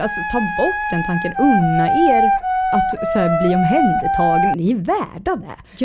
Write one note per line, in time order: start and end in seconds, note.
0.00 1.34 G#5
1.35 1.60 G5
1.60 1.85 F#5
1.85 2.39 G5
2.41 2.94 F#5
2.95 3.48 E5
3.48 4.01 F#5
4.02 4.54 G5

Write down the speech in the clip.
Alltså ta bort den tanken, unna er att så här, bli omhändertagen, ni är värda det.